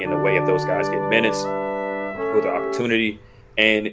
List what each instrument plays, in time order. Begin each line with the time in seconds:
0.00 tuba D3, trombone D4, horn F#4, trumpet D5
0.73 tuba G3, horn B4
1.43 trumpet E5
2.14 tuba A3, trombone C#4, horn A4
2.51 horn G4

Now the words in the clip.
in the way of those guys getting minutes or the opportunity, and